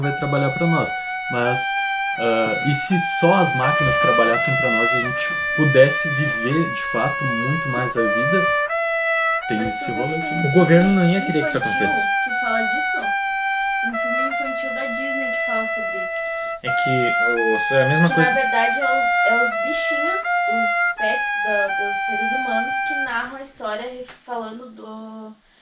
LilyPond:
\new Staff \with { instrumentName = "trumpet" } { \time 4/4 \tempo 4 = 83 fis''2 g''4 fis''4 | g''4 d''4 e''4 d''4~ | d''4 cis''2 d''4 | e''4 fis''2. |
g''4 fis''4 g''4~ g''16 e''8 f''16 | e''2. f''4 | gis''4 g''4 f''4 e''4 | f''4 gis''4 g''2 | }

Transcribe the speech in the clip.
vai trabalhar para nós. Mas, uh, e se só as máquinas trabalhassem para nós e a gente pudesse viver, de fato, muito mais a vida, tem Mas esse rolê. Um o governo não ia querer que isso acontecesse. que fala disso? Um filme infantil da Disney que fala sobre isso. É que o, é a mesma que, coisa. Na verdade, é os, é os bichinhos, os pets da, dos seres humanos que narram a história falando do.